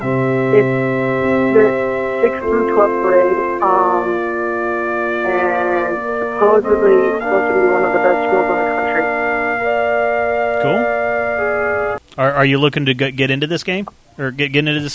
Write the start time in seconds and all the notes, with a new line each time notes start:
0.00 C3 C4 G4 E5
1.22 C4
2.40 A3 F4 C5
3.59 A#3 D5
6.04 A#4
6.60 C4 A4 D#5
7.20 D4 A#4 F5
9.58 A#4 D5
11.37 G#4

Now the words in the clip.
it's the sixth through twelfth grade, um, and supposedly it's supposed to be one of the best schools in the country. Cool. Are, are you looking to get get into this game or get, get into this